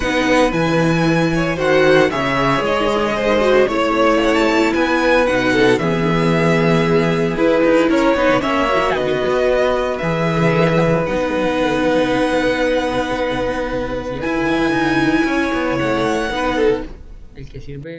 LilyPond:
<<
  \new Staff \with { instrumentName = "violin" } { \time 4/4 \tempo 4 = 114 fis''4 gis''2 fis''4 | e''4 dis''2 cis''4 | fis''16 a''8. gis''4 fis''4 e''4~ | e''2 b'4 cis''4 |
e''4 dis''2 e''4~ | e''4 fis''2.~ | fis''2. gis''4~ | gis''2 fis''2 | }
  \new Staff \with { instrumentName = "violin" } { \time 4/4 b'2~ b'8 cis''8 c''4 | cis''2 c''4 cis''4~ | cis''4 b'4. a'8 gis'4~ | gis'2. ais'8 b'8 |
cis''4 b'2.~ | b'1~ | b'1~ | b'4 cis''2 b'8 a'8 | }
  \new Staff \with { instrumentName = "viola" } { \time 4/4 dis'4 e'2 fis'4 | gis'2~ gis'8 fis'8 e'4~ | e'2 dis'4 b4~ | b2 e'4. dis'8 |
cis'8 fis'2~ fis'8 gis'4~ | gis'4 dis'2.~ | dis'2. e'4~ | e'2. dis'4 | }
  \new Staff \with { instrumentName = "cello" } { \time 4/4 b4 e2 dis4 | cis4 gis2 a4~ | a4 b4 b,4 e4~ | e2 e'8 dis'8 cis'8 b8 |
ais4 b2 e4~ | e4 b2.~ | b2. e'4 | dis'4 cis'8 b8 a4 b4 | }
>>